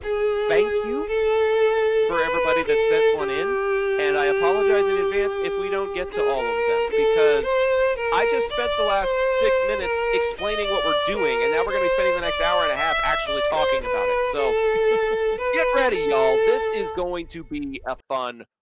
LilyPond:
\new Staff \with { instrumentName = "violin" } { \time 4/4 \tempo 4 = 113 gis'2 a'2 | b'4 a'4 g'2~ | g'2.~ g'8 gis'8 | ais'4 a'4 c''4 ais'4 |
d''4 c''4. ais'4 dis''8 | d''4 ais'4 c''4 d''4 | e''4 d''8 c''8 b'4 a'4~ | a'4 b'4 a'2 | }